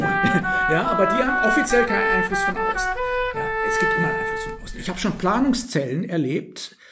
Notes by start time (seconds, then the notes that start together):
0.00 G4
0.42 F#4
0.83 E4
1.25 F#4
1.68 G4
1.87 A4
2.30 G4
2.55 A4
2.74 F#4
2.95 B4
3.34 A4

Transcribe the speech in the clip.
Ja, ja, ja. ja, aber die haben offiziell keinen Einfluss von außen. Ja, es gibt immer einen Einfluss von außen. Ich habe schon Planungszellen erlebt,